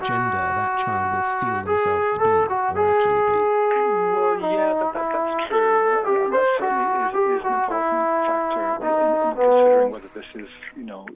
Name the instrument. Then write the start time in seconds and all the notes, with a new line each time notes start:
trombone
0.00 F#4
1.65 G#4
2.19 A4
2.49 F#4
2.75 G#4
4.40 D#4
4.94 E4
5.50 A4
6.04 G4
6.32 C5
6.60 F#4
7.13 G4
7.43 F#4
7.70 E4
8.81 D#4
9.35 B3